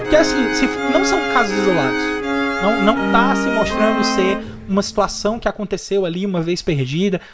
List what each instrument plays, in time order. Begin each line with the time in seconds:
0.00 double bass C4, clarinet D#4, trumpet G#4, violin F#5
0.76 clarinet C#4, double bass C#4, violin F5
1.46 double bass C4, clarinet D#4, violin F#5
2.21 clarinet C#4, double bass C#4, violin F5
2.95 double bass G3, trumpet A#4, violin D#5
3.68 double bass A3, clarinet C4, trumpet C5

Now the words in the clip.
Que assim, se, não são casos isolados. Não, não tá se mostrando ser uma situação que aconteceu ali uma vez perdida.